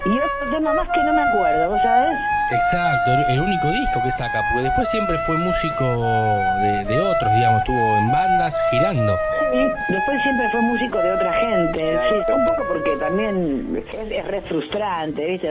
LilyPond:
\new Staff \with { instrumentName = "flute" } { \time 4/4 \tempo 4 = 143 cis''4. dis''8 f''2 | fis''4 gis''4 f''2 | fis''2 gis''4 fis''8 e''8~ | e''2~ e''16 fis''4.~ fis''16~ |
fis''16 dis''8 e''8 fis''4 gis''4 fis''8.~ | fis''16 e''4 dis''2 gis''8.~ | gis''2 e''2 | dis''4 e''4 cis''2 | }